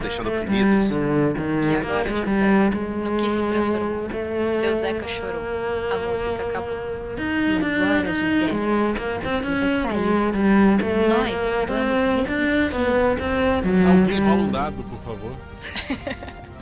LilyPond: \new Staff \with { instrumentName = "cello" } { \time 4/4 \tempo 4 = 132 ais8 a8 g4 d4 dis4 | ais8 gis8 g4 gis2~ | gis4 a2 ais4~ | ais2.~ ais8. dis'16~ |
dis'8. d'4 dis'4 gis4 ais16~ | ais16 c'8 cis'4 gis4 g4 a16~ | a8. ais4 c'4~ c'16 d'4 | b4 c'4 fis4 g4 | }